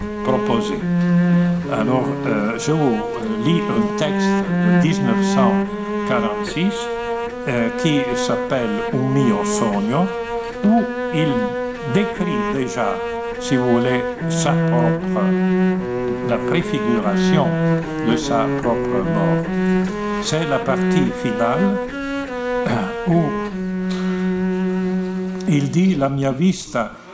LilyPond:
\new Staff \with { instrumentName = "cello" } { \time 4/4 \tempo 4 = 74 gis4 f4 cis4 ais4 | gis4 g8 f8 g4 gis4 | ais4 b4. ais8 gis4 | ais4 b4. ais8 gis8 ais8~ |
ais8 b4 e4 fis4 b,8~ | b,8 gis8 fis8 e8 dis8 cis8 b,8 e8 | fis8 gis8 ais8 fis8 b4 cis'8 b8 | ais8 gis8 fis2. | }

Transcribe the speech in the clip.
proposé. Alors, euh, je vous euh, lis un texte de 1946 euh, qui s'appelle Un mio sogno, où il décrit déjà, si vous voulez, sa propre, la préfiguration de sa propre mort. C'est la partie finale où il dit La mia vista